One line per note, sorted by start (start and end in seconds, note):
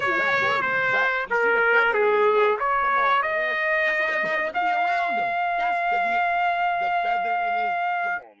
0.00 0.61 C#5
0.61 1.26 C5
1.30 1.93 A#4
1.93 2.57 G#4
2.59 3.22 C#5
3.22 4.51 D#5
4.54 8.23 F5